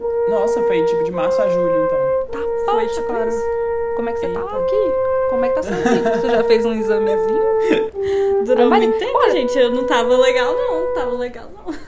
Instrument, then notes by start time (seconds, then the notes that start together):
horn
0.00 A#4
1.13 C5
2.28 A#4
4.52 C5
5.66 A#4
6.76 A4
7.93 G4
8.46 A4
9.04 B4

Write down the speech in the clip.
Nossa, foi tipo de março a julho, então. Tá Foi poxa, tipo Clara. isso. Como é que você tá Eita. aqui? Como é que tá sendo feito? Você já fez um examezinho? Durou Ah, mas- muito tempo, olha- gente. Eu não tava legal, não. Não tava legal, não.